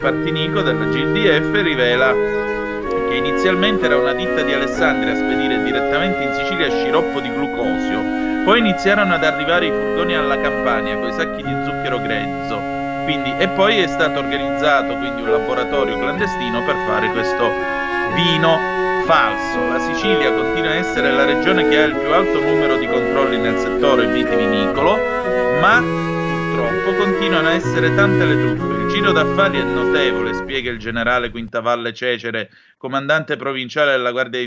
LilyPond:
<<
  \new Staff \with { instrumentName = "trumpet" } { \time 4/4 \tempo 4 = 63 ais'2 b'4 cis''4 | dis''4 fis''4 f''4 fis''4~ | fis''4 f''4 dis''2 | f''1 |
fis''4 a''4 gis''4 a''4 | gis''4 fis''2 e''4~ | e''4 dis''4 e''8 dis''8 cis''4~ | cis''4 b'4 cis''4 ais'4 | }
  \new Staff \with { instrumentName = "viola" } { \time 4/4 g'2 gis'4 fis'4~ | fis'4 gis'2 ais'4 | gis'1~ | gis'1 |
a'8 b'8 cis''2.~ | cis''2 b'8 a'8 gis'4 | fis'2 b'2 | ais'4 fis'4 gis'4 fis'4 | }
  \new Staff \with { instrumentName = "cello" } { \time 4/4 dis'2. cis'4 | b8 cis'8 dis'4 cis'2 | dis'4 cis'4 c'2 | cis'1~ |
cis'4 fis'4. f'8 fis'4 | e'2 dis'4 e'4 | cis'4 dis'8 cis'8 b4 gis'4 | fis'8 e'8 dis'4 cis'2 | }
  \new Staff \with { instrumentName = "tuba" } { \time 4/4 dis2 gis4 ais4 | b4 c'4 cis'4 ais4 | c'4 cis'4 gis2 | cis2. cis'4 |
a8 gis8 fis4 cis'4 fis4 | cis'8 b8 a4 b4 cis'4 | ais4 b8 ais8 gis8 fis8 e4 | fis4 b,4 f4 fis4 | }
>>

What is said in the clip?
Partinico della GDF rivela che inizialmente era una ditta di Alessandria a spedire direttamente in Sicilia sciroppo di glucosio, poi iniziarono ad arrivare i furgoni alla Campania con i sacchi di zucchero grezzo, quindi, e poi è stato organizzato quindi un laboratorio clandestino per fare questo vino falso. La Sicilia continua a essere la regione che ha il più alto numero di controlli nel settore vitivinicolo, ma Purtroppo continuano a essere tante le truffe. Il giro d'affari è notevole, spiega il generale Quintavalle Cecere, comandante provinciale della Guardia di